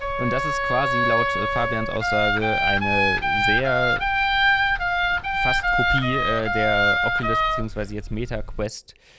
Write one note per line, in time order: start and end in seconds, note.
0.00 2.00 C#5
2.00 2.40 F5
2.41 2.80 G5
2.80 3.20 G#5
3.21 3.61 G5
3.64 3.99 F5
3.99 4.79 G5
4.79 5.19 F5
5.23 5.62 G5
5.62 6.01 F5
6.01 6.41 D#5
6.44 7.22 F5
7.22 7.62 D#5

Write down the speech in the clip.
Und das ist quasi laut äh, Fabians Aussage eine sehr fast Kopie äh, der Oculus bzw. jetzt Meta Quest